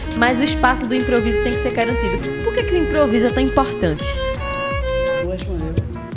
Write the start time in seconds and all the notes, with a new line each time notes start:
0.04 D#4
0.89 G#4
1.75 A#4
2.20 G#4
3.96 C#5
4.14 C5
4.39 C#5
4.81 C5